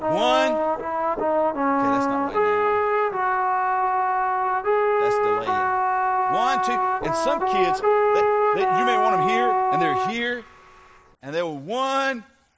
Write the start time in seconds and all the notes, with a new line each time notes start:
0.00 D#4
0.79 E4
1.19 D#4
1.54 C#4
2.34 G#4
3.12 F#4
4.64 G#4
5.46 F#4
7.03 E4
7.40 F#4
7.82 G#4
8.59 F#4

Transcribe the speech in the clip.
One. Okay, that's not right now. That's delaying. One, two. And some kids, they, you may want them here, and they're here, and they will one,